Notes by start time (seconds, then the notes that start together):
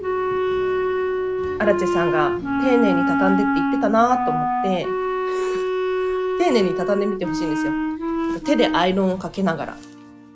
0.00 F#4
1.61 F4
2.40 C#4
3.98 B3
4.80 F#4
7.20 D#4
7.97 E4
8.41 D#4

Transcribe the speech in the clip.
アラチェさんが丁寧に畳んでって言ってたなと思って、丁寧に畳んでみてほしいんですよ。手でアイロンをかけながら。